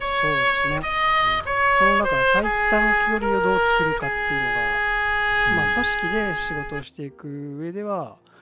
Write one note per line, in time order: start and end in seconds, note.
0.00 0.81 C#5
0.82 1.42 D#5
1.45 2.03 C#5
2.03 2.42 C5
2.42 3.20 G#4
3.20 4.00 A#4
4.00 6.82 G#4